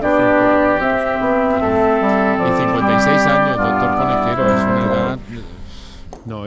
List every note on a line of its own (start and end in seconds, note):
0.00 0.78 B3
0.00 0.79 D4
0.00 1.60 G4
0.00 0.80 D5
0.78 1.17 C4
0.78 3.56 C4
0.78 2.37 E5
1.20 1.59 B3
1.60 2.00 A3
1.60 2.78 A4
2.00 2.37 G3
2.37 2.77 F3
2.37 4.35 D5
2.79 3.55 G3
2.79 3.57 G4
3.55 4.34 G2
3.55 4.35 B3
3.55 3.95 F4
3.95 5.14 E4
4.35 5.16 C3
4.35 5.14 G3
4.35 5.15 C5